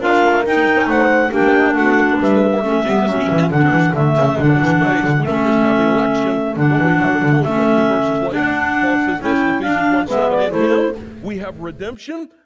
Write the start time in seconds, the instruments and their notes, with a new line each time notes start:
0.00 double bass D4, clarinet F4 F5, horn A#4
0.45 double bass D#4, clarinet D#4 G5
0.86 double bass A3, horn C5, clarinet F#5
1.30 double bass A#3, clarinet D4 G5, horn G4
1.74 double bass A3, horn F#4, clarinet F#5
2.19 double bass G3, horn B4, clarinet E5
2.61 double bass A3, clarinet C#4, horn A4
2.86 double bass G3, clarinet B3
3.07 double bass F#3, clarinet C#4
3.30 double bass E3
3.50 double bass D3, clarinet D4 F#5
3.69 double bass E3
3.94 double bass D3, clarinet A3 E5
4.16 double bass C#3
4.38 double bass D3, clarinet D4 F#5
4.61 double bass E3
4.82 double bass F#3
5.03 double bass D3
5.24 double bass A3, clarinet C#4 E5
6.56 double bass D3, clarinet D4 F#5
6.77 double bass E3
7.01 double bass F#3
7.22 double bass D3
7.43 double bass A3, clarinet C#4 E5
8.29 clarinet D4 F#5, double bass D4
9.20 double bass C#4, clarinet E4 G5
9.61 clarinet D4 F5, double bass D4
10.06 double bass G#3, clarinet B3 E5, horn B4
10.30 clarinet D5
10.48 double bass A3, clarinet E4 C5, horn A4